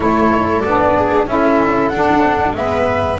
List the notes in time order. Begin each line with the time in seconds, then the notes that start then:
0.00 A3 E4 A4 C#5
0.60 B3 D5
0.67 D4
0.96 G#4
1.26 C#4 E4 A4 E5
1.88 D4 F#5
1.94 D4
2.53 G#3 B3 B4 E5